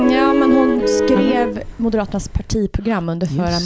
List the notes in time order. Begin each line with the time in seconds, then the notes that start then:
0.00 C#4 E4 G#4 C#5
0.76 G#3 D#4 B4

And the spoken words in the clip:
Ja, men hon skrev Moderaternas partiprogram under förra Just det.